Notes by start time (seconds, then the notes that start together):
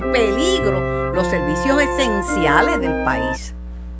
0.00 C4 G4 C5 E5
0.60 C3
1.13 F3 F4 A5
1.69 F4
2.26 D4 A#4 F5
2.78 C4 D#4
2.84 G5
3.07 C5 A5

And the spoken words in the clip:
peligro los servicios esenciales del país.